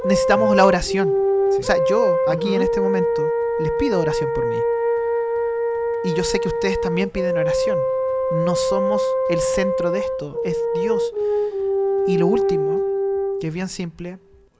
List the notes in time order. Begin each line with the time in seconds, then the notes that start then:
0.00 C5
0.85 G4
1.63 C5
2.38 A#4
7.14 C5
10.33 A#4
11.12 G#4
11.50 G4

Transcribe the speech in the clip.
necesitamos la oración. Sí. O sea, yo aquí en este momento les pido oración por mí. Y yo sé que ustedes también piden oración. No somos el centro de esto, es Dios. Y lo último, que es bien simple,